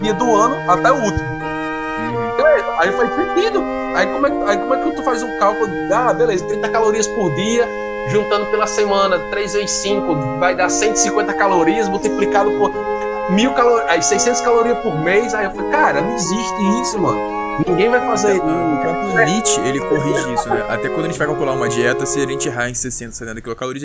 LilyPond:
<<
  \new Staff \with { instrumentName = "flute" } { \time 4/4 \tempo 4 = 85 g''2. f''4 | g''4 dis''4 f''4 g''4~ | g''4 gis''2.~ | gis''2 dis''4 f''4 |
g''4 gis''2 f''4~ | f''4 fis''4 gis''4 ais''4 | gis''4 fis''4 f''4 fis''8 f''8 | dis''2 cis''2 | }
  \new Staff \with { instrumentName = "viola" } { \time 4/4 ais'2 dis''4 d''4~ | d''4 c''4 ais'2~ | ais'4 c''2.~ | c''2. ais'4~ |
ais'4 gis'4 c''4 cis''4~ | cis''2 b'4 cis''4 | c''8 cis''8 dis''4 cis''2~ | cis''4 c''4 gis'2 | }
  \new Staff \with { instrumentName = "saxophone" } { \time 4/4 dis'2 ais'2 | g'2 f'4 dis'4~ | dis'1~ | dis'2 gis'4 f'4 |
dis'2 gis'2~ | gis'4 cis'4 dis'8 f'8 fis'8 f'8 | dis'4 gis'2 fis'8 gis'8 | ais'4 gis'8 fis'8 f'2 | }
  \new Staff \with { instrumentName = "tuba" } { \time 4/4 dis2 dis'4 ais4 | b4 c'4 d'4 dis'4 | dis4 gis2.~ | gis2 c'4 d'4 |
dis'4 c'4 gis4 cis'4 | b4 ais4 gis4 fis4 | gis4 ais8 c'8 cis'8 c'8 ais8 gis8 | fis4 gis4 cis2 | }
>>